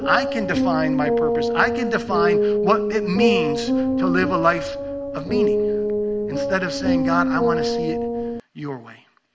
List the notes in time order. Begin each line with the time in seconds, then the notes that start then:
0.00 C#4
0.53 C4
1.03 A#3
2.08 G#3
3.15 A#3
3.66 C4
4.21 C#4
5.28 G#3
6.31 C#4
6.83 C4
7.36 A#3